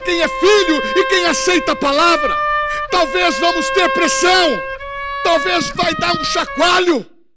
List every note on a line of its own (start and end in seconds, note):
0.00 1.90 C5
1.94 2.88 D5
2.88 4.78 C5
4.78 5.74 C#5
5.75 6.45 D#5
6.45 6.69 C#5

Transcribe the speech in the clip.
quem é filho e quem aceita a palavra. Talvez vamos ter pressão. Talvez vai dar um chacoalho